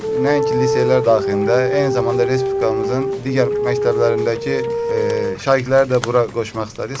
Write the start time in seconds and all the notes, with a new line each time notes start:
0.00 A4
1.07 G4
3.23 G#4
4.31 A#4